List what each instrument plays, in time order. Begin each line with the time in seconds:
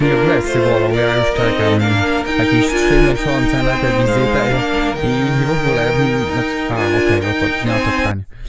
0.00 cello A#3, viola D4, violin F4 A#4
0.42 cello A3, viola F4, violin C5
0.88 cello A#3, violin A#4 D5
1.34 cello C4, viola D#4, violin D#5
1.56 violin A4
1.79 cello A#3, viola D4, violin A#4 F5
2.25 cello D#4, viola D#4, violin G5
2.68 cello D4, viola F4, violin G#5
3.15 viola D#4, cello D#4, violin G5
3.59 cello C4, violin C5
4.04 cello G#3, violin F5
4.50 cello A#3, viola D4, violin A#4
4.94 cello D#3, viola D#4, violin G5
6.28 cello D#4
6.75 cello D4, viola F4, violin G#5
7.21 viola D#4, cello D#4, violin G5
7.63 cello C4, violin C5 G#5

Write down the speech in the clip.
mnie plecy bolą, ja już czekam jakieś trzy miesiące na tę wizytę i, i w ogóle, znaczy, a okej, o to, nie o to pytanie,